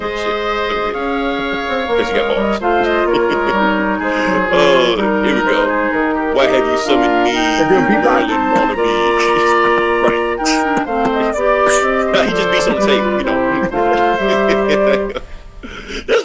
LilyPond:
<<
  \new Staff \with { instrumentName = "flute" } { \time 4/4 \tempo 4 = 127 dis''2 f''2~ | f''4 dis''8 f''8 dis''8 cis''4.~ | cis''8 c''4 cis''4 ais'4 c''8~ | c''8 ais'4 dis''4 f''4 g''8~ |
g''4. a''4 ais''4.~ | ais''2 g''4 f''8 dis''8 | d''4 dis''4 d''2 | c''4 f''4 e''4 d''4 | }
  \new Staff \with { instrumentName = "oboe" } { \time 4/4 c''2 cis''2~ | cis''4. c''4 ais'4.~ | ais'8 gis'2 ais'4. | gis'4 g'8 ais'2~ ais'8~ |
ais'4. c''4 d''4.~ | d''2 ais'4 c''4 | d''4. c''4. b'4 | g'4 c''2. | }
  \new Staff \with { instrumentName = "clarinet" } { \time 4/4 gis'1 | ais'4. f'2 dis'8~ | dis'4. f'4 dis'4.~ | dis'4. g'4 f'4 dis'8~ |
dis'2~ dis'8 f'4.~ | f'2 dis'8 d'8 c'4 | g'2 a'4 g'8 f'8 | e'4 f'4 g'2 | }
  \new Staff \with { instrumentName = "bassoon" } { \time 4/4 gis2 cis'4. c'8 | ais8 gis8 g8 a4 ais8 gis8 g8~ | g8 gis8 fis8 f4 g4 gis8~ | gis8 dis4 dis'4 d'4 dis'8~ |
dis'8 cis'16 d'16 cis'8 c'4 ais4.~ | ais2 dis'4 a4 | b4 c'4 f4 g4 | c4 a4 g2 | }
>>